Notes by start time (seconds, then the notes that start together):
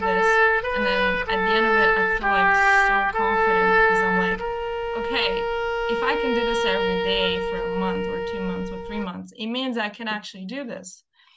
0.00 A4
0.62 B4
1.27 A4
2.21 G4
3.13 A4
4.39 A#4